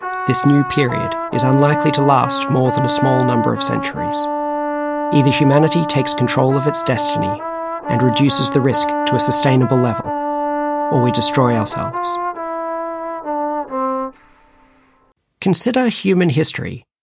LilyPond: \new Staff \with { instrumentName = "trombone" } { \time 4/4 \tempo 4 = 136 fis'2 e'4 d'4~ | d'4 cis'4 d'2 | cis'4 d'2.~ | d'2~ d'8. e'4 d'16~ |
d'8. e'4 d'4 cis'4 d'16~ | d'4.~ d'16 e'4 d'4~ d'16~ | d'2~ d'8 e'8 f'4 | e'2 d'4 c'4 | }